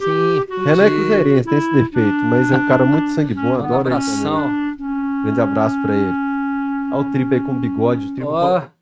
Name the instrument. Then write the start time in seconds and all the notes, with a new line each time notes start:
clarinet
0.00 G4
0.47 F#4
1.43 E4
1.91 D4
3.33 C#4
3.59 B3
3.84 C#4
4.30 D4
4.76 C#4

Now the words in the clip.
sim. Renan é fudido. cruzeirense, tem esse defeito, mas é um cara muito sangue bom, Manda um adoro ele também. Grande abraço pra ele. Olha o Tripa aí com bigode. O Tripa, Ó, o